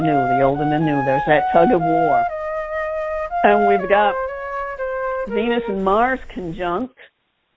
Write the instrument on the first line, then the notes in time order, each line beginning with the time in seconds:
flute
0.00 F5
0.53 F#5
0.80 G#5
1.27 F#5
1.78 F5
2.28 D#5
3.29 F5
3.78 C#5
4.02 C5
4.27 C#5
4.77 C5
5.28 A#4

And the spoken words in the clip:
new, the old and the new. There's that tug of war. And we've got Venus and Mars conjunct